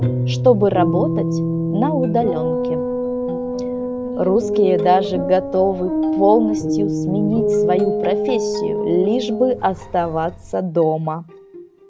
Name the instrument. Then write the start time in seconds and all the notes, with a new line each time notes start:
tuba
0.00 B2
0.74 E3
2.22 B3
4.39 G#3
5.14 C#4
5.85 D#4
6.60 D#3
7.34 G#3